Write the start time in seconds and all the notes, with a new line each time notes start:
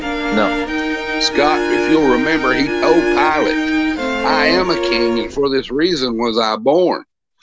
0.00 A#3 D4 A#4 F5
0.67 D#4 G5
1.32 D4 F4 G#5
2.00 D#4 G5
2.65 D4 F4 G#5
3.31 D#4 G5
3.95 A3 C4 C5 F5
4.29 D#5
4.63 A#3 F4 A#4 C#5